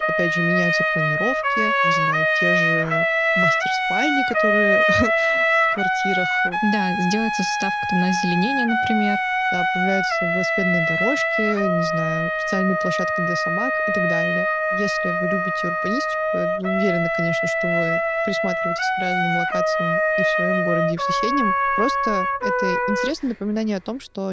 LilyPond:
\new Staff \with { instrumentName = "trumpet" } { \time 4/4 \tempo 4 = 83 dis''2 cis''4 dis''4 | e''4 fis''4 dis''4 e''4 | fis''4 gis''2. | fis''2 e''2 |
dis''1~ | dis''2. e''4~ | e''2 fis''4 dis''4~ | dis''4 cis''2 b'4 | }